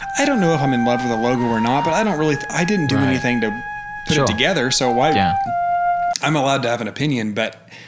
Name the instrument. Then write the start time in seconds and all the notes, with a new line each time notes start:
flute
0.00 G5
1.36 A#5
2.05 G#5
4.79 G5
5.45 F5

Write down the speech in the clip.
I don't know if I'm in love with the logo or not, but I don't really. I didn't do Right. anything to put Sure. it together, so why? yeah I'm allowed to have an opinion, but